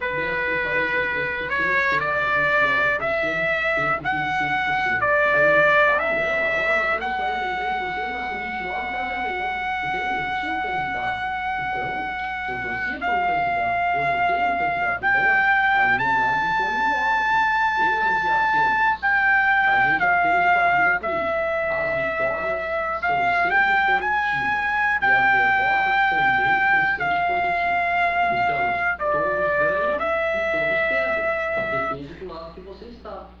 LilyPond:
\new Staff \with { instrumentName = "trumpet" } { \time 4/4 \tempo 4 = 60 b'4. cis''8 d''4 e''4 | fis''4 d''4 e''4 fis''4~ | fis''1~ | fis''4 f''2 g''4 |
a''2. g''4 | f''4 e''2 f''8 g''8 | gis''4 g''2 f''4~ | f''4 d''4 e''2 | }